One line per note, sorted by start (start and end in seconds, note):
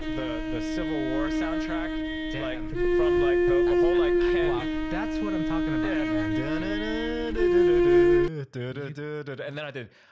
0.00 2.74 D#4
2.74 4.58 F4
4.58 7.35 D#4
7.36 8.28 F4